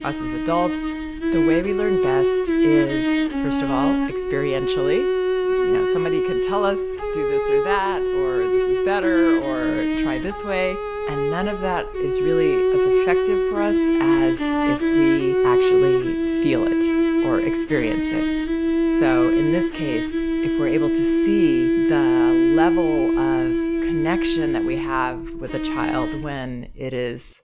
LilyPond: \new Staff \with { instrumentName = "viola" } { \time 4/4 \tempo 4 = 73 dis'4. e'8 fis'4 e'8 dis'8 | cis'4 fis'2.~ | fis'8 gis'4 fis'4. e'8 dis'8~ | dis'8 gis'2 fis'4.~ |
fis'8 e'4 d'8 e'8 fis'4 e'8~ | e'4. dis'4 e'4. | dis'8 e'2.~ e'8~ | e'2. dis'4 | }